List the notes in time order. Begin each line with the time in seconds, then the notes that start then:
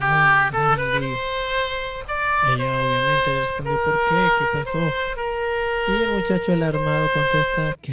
0.00 G4
0.52 A4
0.77 B4
1.00 C5
2.07 D5
2.58 C5
3.65 A#4
4.65 C5
5.16 A#4
6.72 C5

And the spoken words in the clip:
un gran lío. Ella obviamente le respondió, ¿por qué? ¿Qué pasó? Y el muchacho alarmado contesta que